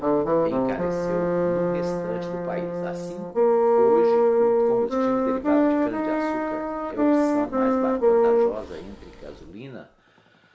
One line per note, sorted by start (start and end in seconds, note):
0.00 0.24 D3
0.24 0.49 E3
0.49 0.75 C3
0.77 3.33 F3
3.33 4.88 A#3
4.88 5.40 C4
5.43 5.90 D4
5.90 6.94 D#4
6.95 7.47 D4
7.51 7.99 C4
7.99 8.51 A#3